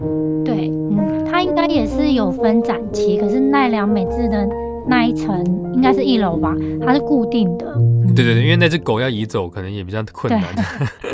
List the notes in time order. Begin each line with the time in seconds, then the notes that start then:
0.00 D#3
0.97 D#4
1.46 D4
1.90 C4
2.37 A#3
2.91 G#3
3.88 A#3
4.86 D#3
5.32 F3
5.82 G3
6.32 D#3
6.80 A#3
7.73 A#2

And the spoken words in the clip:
对，嗯，它应该也是有分展期，可是奈良美智的那一层应该是一楼吧，它是固定的。对对对，因为那只狗要移走，可能也比较困难。